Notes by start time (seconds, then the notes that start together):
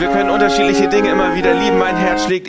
0.00 C#3 C#4 G#4 F5
0.45 C#4
0.72 F#5
0.91 C4 D#4 G#5
1.38 A#3 C#4 A#4 F#5
1.85 G#3 D#4 C5